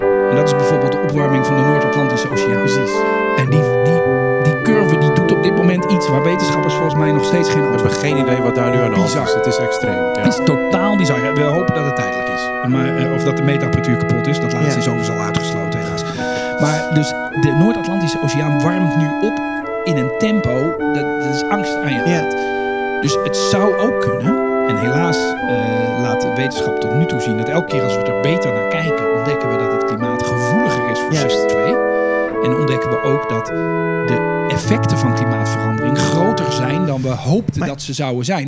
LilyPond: <<
  \new Staff \with { instrumentName = "trumpet" } { \time 4/4 \tempo 4 = 52 g'4 d''4 b'8 c''8 d''4~ | d''4 c''4 b'4 e''4 | fis''4 e''4 dis''4 e''4~ | e''2 fis''4 gis''4~ |
gis''4 e''4 fis''4 g''4 | d''4 e''8 fis''8 g''4 fis''4 | e''2 d''4 e''8 d''8 | cis''4 b'4 a'2 | }
  \new Staff \with { instrumentName = "horn" } { \time 4/4 d'2. g'4 | fis'8 g'8 a'8 fis'8 g'2 | c''8 b'4 a'8 b'2~ | b'1~ |
b'4 a'2 g'4 | b'4 g'8 a'8 b'4 fis'4 | b'4 a'8 g'8 fis'4 e'4~ | e'8 a'8 gis'4 e'4 fis'4 | }
  \new Staff \with { instrumentName = "trombone" } { \time 4/4 b4 a4 g8 a8 b4 | a4 d'2 e'4~ | e'8 dis'8 e'4 fis'4 gis'4~ | gis'2 dis'4 e'4~ |
e'2 d'2 | g'4 e'4 d'2~ | d'4 cis'4 d'4 b4 | e'4. d'8 cis'4 d'4 | }
  \new Staff \with { instrumentName = "tuba" } { \time 4/4 g4 fis4 g4 b,8 c8 | d8 e8 fis8 d8 g4 c'8 b8 | a8 b8 c'4 b4 e4~ | e2 b4 e'4 |
d'4 cis'4 d'4 b4 | g4 c'4 b4 a4 | g4 a4 b4 gis4 | a4 e4 a,4 d4 | }
>>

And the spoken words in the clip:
En dat is bijvoorbeeld de opwarming van de Noord-Atlantische Oceaan. Precies. En die, die, die curve die doet op dit moment iets waar wetenschappers volgens mij nog steeds geen We antwoord hebben geen idee wat daar nu aan de hand is. Het is extreem. Ja. Het is totaal bizar. We hopen dat het tijdelijk is. Maar, eh, of dat de meetapparatuur kapot is. Dat laatste Ja. is overigens al uitgesloten, helaas. Maar dus de Noord-Atlantische Oceaan warmt nu op in een tempo. Dat, dat is angst aan je Ja. hand. Dus het zou ook kunnen. En helaas eh, laat de wetenschap tot nu toe zien dat elke keer als we er beter naar kijken, ontdekken we dat het klimaat gevoeliger is voor Juist. CO2. En ontdekken we ook dat de effecten van klimaatverandering groter zijn dan we hoopten Maar- dat ze zouden zijn.